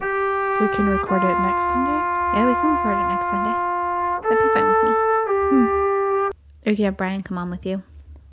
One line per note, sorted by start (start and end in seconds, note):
0.00 1.05 G4
1.06 4.22 F4
4.23 5.26 A4
5.26 6.32 G4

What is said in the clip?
We can record it next Sunday. Yeah, we can record it next Sunday. That'd be fine with me. Hmm. Or you could have Brian come on with you.